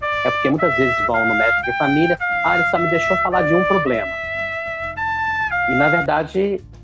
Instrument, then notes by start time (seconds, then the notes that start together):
trumpet
0.01 D5
0.58 E5
1.13 F5
1.62 G5
2.19 F5
2.74 E5
3.31 D5
3.86 E5
4.96 A5
5.50 F5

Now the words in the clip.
é porque muitas vezes vão no médico de família, ah, ele só me deixou falar de um problema. E na verdade,